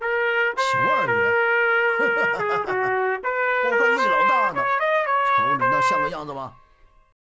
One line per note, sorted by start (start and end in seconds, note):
0.00 0.53 A#4
0.56 1.07 C5
1.07 2.38 A#4
2.38 2.65 G#4
2.67 3.20 F#4
3.23 3.71 B4
3.71 3.98 A#4
3.98 4.51 C5
4.54 4.79 C#5
4.79 5.06 D#5
5.06 5.59 C#5
5.59 6.13 C5